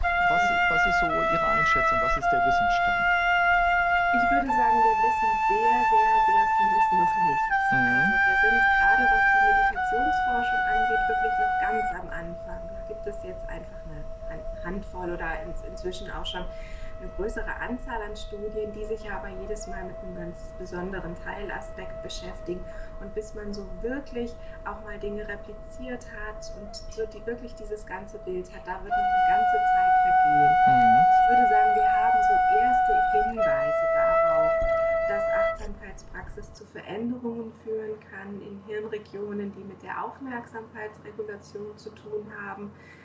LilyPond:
\new Staff \with { instrumentName = "flute" } { \time 4/4 \tempo 4 = 54 f''4 e''4 f''2 | a''2~ a''8. g''4~ g''16~ | g''8. fis''2 e''4~ e''16~ | e''1~ |
e''1~ | e''1~ | e''2 fis''2~ | fis''2 e''2 | }